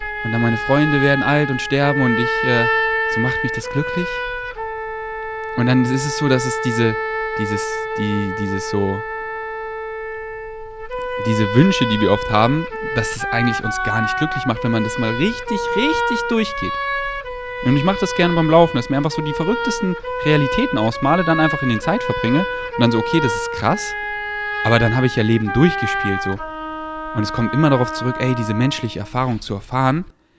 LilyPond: \new Staff \with { instrumentName = "oboe" } { \time 4/4 \tempo 4 = 66 gis'2 a'2 | b'4 a'2.~ | a'1 | b'2 a'8 g'8 fis'4 |
b'4 ais'4 cis''4 b'4~ | b'4 ais'4 b'4 cis''4 | b'4 ais'4 gis'2 | g'4 dis'2. | }